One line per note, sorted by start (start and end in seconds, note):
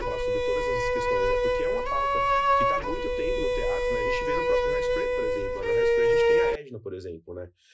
0.00 1.85 B4
1.85 2.79 C#5
2.82 5.62 B4
5.62 6.55 A#4